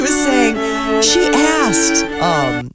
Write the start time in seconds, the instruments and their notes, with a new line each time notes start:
0.00 viola D4, cello D4, violin F#4 F#5
0.28 violin G4
0.52 cello A3, viola C#4, violin A4 E5
1.03 viola D4, cello D4, violin F#5
1.56 cello C#4, viola E4, violin G5
2.08 viola D4, cello D4, violin F#5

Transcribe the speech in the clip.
was saying she asked um,